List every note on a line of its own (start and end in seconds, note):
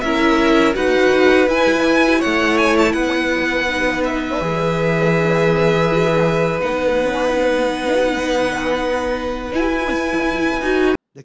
0.00 0.75 C#4
0.00 0.73 E4
0.00 0.75 A#4
0.00 0.73 E5
0.73 1.47 D#4
0.73 1.46 F#4
0.73 2.19 B4
0.73 1.49 F#5
1.47 2.20 E4
1.47 3.67 E4
1.47 2.21 G#5
2.19 2.92 C#5
2.19 2.57 F#5
2.25 2.93 A3
2.57 2.76 G#5
2.78 2.92 A5
2.92 4.40 B3
2.92 10.95 B4
2.92 4.02 F#5
3.68 4.41 D#4
4.04 6.60 E5
4.40 6.59 E3
4.40 6.60 G#4
6.59 9.52 B3
6.59 9.52 D#4
6.59 9.53 F#5
9.52 10.61 E4
9.52 10.62 E4
9.52 10.95 G#5
10.61 10.95 D#4
10.61 10.95 F#4